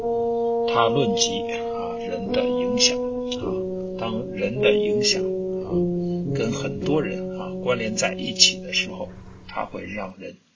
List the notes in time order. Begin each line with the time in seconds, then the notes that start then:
0.00 A#3
2.28 B3
3.44 F#3
4.54 G#3
5.10 F#3
5.70 F3
6.25 C#3
6.80 F#3